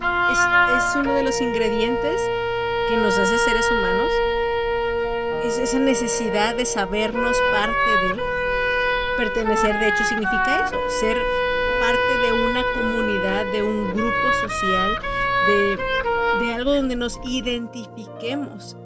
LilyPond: \new Staff \with { instrumentName = "oboe" } { \time 4/4 \tempo 4 = 116 f'2 ais'2~ | ais'1~ | ais'1~ | ais'4.~ ais'16 b'4 cis''4 b'16~ |
b'2~ b'16 a'8 gis'4 fis'16~ | fis'8. b'2.~ b'16~ | b'2. cis''4 | dis''4 cis''4. c''8 ais'4 | }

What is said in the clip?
Es, uno de los ingredientes que nos hace seres humanos. Es esa necesidad de sabernos parte de. Pertenecer de hecho significa eso, ser parte de una comunidad, de un grupo social, de, de algo donde nos identifiquemos.